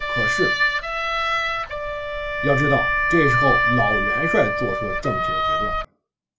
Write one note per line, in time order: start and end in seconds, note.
0.00 0.82 D5
0.82 1.65 E5
1.69 5.02 D5
5.03 5.84 D#5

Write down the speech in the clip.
可是，要知道，这时候老元帅做出了正确的决断。